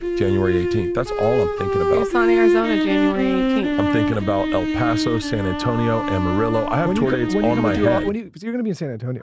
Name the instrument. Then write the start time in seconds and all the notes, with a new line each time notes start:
viola
0.02 F4
1.05 G#4
1.57 G4
2.11 F4
2.63 D#4
2.87 D4
3.14 C4
3.63 D4
4.21 D#4
5.21 D4
7.05 D#4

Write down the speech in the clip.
January 18th. That's all I'm thinking about. Tucson, Arizona, January 18th. I'm thinking about El Paso, San Antonio, Amarillo. I have when tour you, co- dates when on coming my through all- head. when you, so you're going to be in San Antonio.